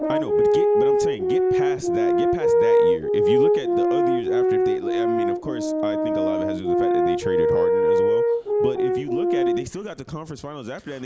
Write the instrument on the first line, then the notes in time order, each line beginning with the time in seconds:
horn
0.00 D#4
0.26 G#4
1.18 F#4
1.82 F4
2.40 A#4
3.02 G#4
3.62 F4
4.22 F#4
4.80 F4
5.43 D#4
6.62 F4
7.21 A#4
8.45 G#4
8.75 F#4
9.07 F4